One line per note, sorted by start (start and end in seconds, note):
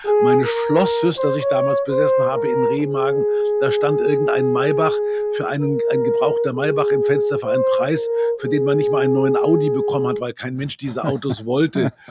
0.04 0.44 G#4
0.44 1.13 A#4
1.16 1.39 C5
1.39 1.86 C#5
1.88 2.32 C5
2.32 2.79 A#4
2.79 5.58 G#4
5.59 6.52 A#4
6.52 7.43 G#4
7.43 7.89 C5
7.92 8.39 A#4
8.39 10.23 G#4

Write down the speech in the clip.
meines Schlosses, das ich damals besessen habe in Remagen, da stand irgendein Maybach für einen ein gebrauchter Maybach im Fenster für einen Preis, für den man nicht mal einen neuen Audi bekommen hat, weil kein Mensch diese Autos wollte.